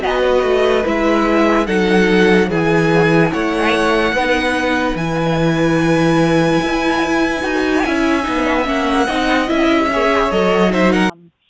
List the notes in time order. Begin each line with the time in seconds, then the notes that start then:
0.00 B3 F#4 B4 D#5
0.43 A3
0.85 G#3 E4 E5
1.66 F#3 D#4 A4 F#5
2.49 E3 E4 G#4 G#5
3.33 A3 C#5 F#5
4.12 B3 D#4 B4
4.95 E3 E4 G#5
6.61 E4
7.41 D#4 F#4
7.85 C#4 E4 E5
8.21 D#4
8.28 B3
8.64 A#3 C#4 F#5
9.06 C4 D#4 D#5
9.46 C#4 E4 E5
9.92 G#4 C#5
10.31 F#3 A4 D#5
10.70 D#4 C5 E5
10.92 A#4 F#5